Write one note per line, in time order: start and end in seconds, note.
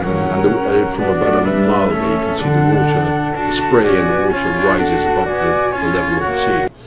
0.00 0.97 F#3
0.00 0.98 C#4
0.00 0.98 A#4
0.00 0.95 F#5
0.97 1.20 B3
0.97 1.90 D4
0.97 1.44 F#4
0.97 1.45 D5
1.20 1.44 A3
1.44 1.91 G3
1.44 1.91 B4
1.44 2.40 E5
1.90 2.39 A3
1.90 2.38 C#4
1.90 3.83 A4
2.38 3.34 D3
2.38 3.33 D4
2.38 3.35 F#5
3.34 3.82 D4
3.34 4.30 F#4
3.34 3.83 A5
3.83 4.08 C#4
3.83 4.30 D5
3.83 4.77 G#5
4.08 4.30 B3
4.30 4.53 C#4
4.30 4.77 F4
4.30 4.78 C#5
4.57 5.28 D4
4.77 5.73 F#4
4.77 5.25 A4
4.77 5.25 F#5
5.25 5.73 B3
5.25 5.71 D5
5.25 6.20 G#5
5.71 6.20 C#4
5.71 6.20 F4
5.71 6.66 C#5
6.20 6.68 A#3
6.20 6.68 F#4
6.20 6.67 F#5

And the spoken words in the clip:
And the, uh, from about a mile away, you can see the water, the spray and the water rises above the, the level of the sea.